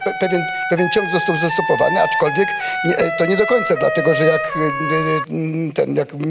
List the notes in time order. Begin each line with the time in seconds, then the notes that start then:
0.00 F#5
0.76 G#5
1.48 A5
2.24 G#5
2.60 F#5
2.99 E5
3.75 D#5
4.49 C#5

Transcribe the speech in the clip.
pewien, pewien ciąg został zastopowany, aczkolwiek nie, to nie do końca, dlatego że jak ten, jak